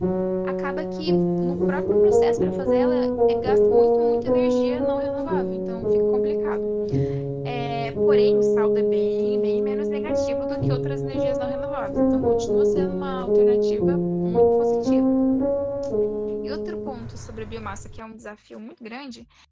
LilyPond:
\new Staff \with { instrumentName = "tuba" } { \time 4/4 \tempo 4 = 113 fis2 f4 fis8 gis8 | ais8 fis8 b4 ais8 gis8 ais4 | b4 cis'4 fis4 gis4~ | gis4 cis2 gis4~ |
gis2. cis'4 | cis4 cis'4. c'8 ais8 gis8 | fis4 gis4 f4 ais4 | c'4 cis'4 gis2 | }